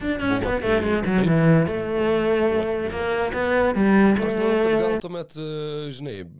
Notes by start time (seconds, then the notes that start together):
0.00 D4
0.20 C#4
0.44 B3
0.62 A3
0.82 G#3
1.05 F#3
1.26 E3
1.66 A3
2.90 A#3
3.33 B3
3.74 G3
4.17 A3